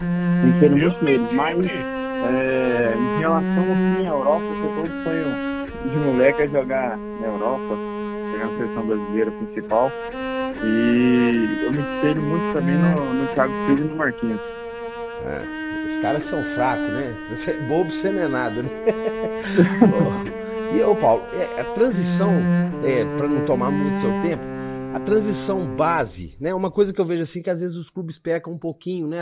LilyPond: \new Staff \with { instrumentName = "cello" } { \time 4/4 \tempo 4 = 74 f4 ais4 c'4 ais8 gis8 | fis4 gis4 cis'4 ais4 | gis1 | ais8 c'8 d'8 ais8 dis'8 c'8 gis8 f8 |
ais8 gis8 ais2 dis'4 | d'4 dis'2 a4 | g4 a4 ais4 f4 | d4 g4 c2 | }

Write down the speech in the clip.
me espelho Deus muito me neles. Mas é, em relação assim à Europa, porque todo sonho de moleque é jogar na Europa, chegar na seleção brasileira principal. E eu me espelho muito também no, no Thiago Silva e no Marquinhos. É, os caras são fracos, né? Bobo você não é nada, né? E, ô Paulo, é, a transição, é, para não tomar muito seu tempo, a transição base, né? Uma coisa que eu vejo assim que às vezes os clubes pecam um pouquinho, né?